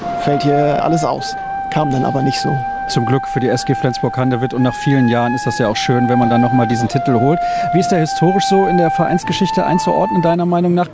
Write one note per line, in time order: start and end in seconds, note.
0.00 1.12 F5
1.12 4.55 G5
4.55 5.71 G#5
5.73 6.89 G5
6.89 8.05 F5
8.05 9.20 G5
9.20 10.34 A5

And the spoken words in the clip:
fällt hier alles aus. Kam dann aber nicht so zum Glück für die SG Flensburg-Handewitt. Und nach vielen Jahren ist das ja auch schön, wenn man dann nochmal diesen Titel holt. Wie ist der historisch so in der Vereinsgeschichte einzuordnen, deiner Meinung nach?